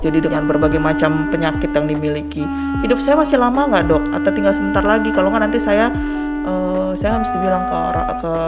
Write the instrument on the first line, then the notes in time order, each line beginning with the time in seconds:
clarinet
0.02 D4
2.36 C#4
3.53 D4
7.06 B3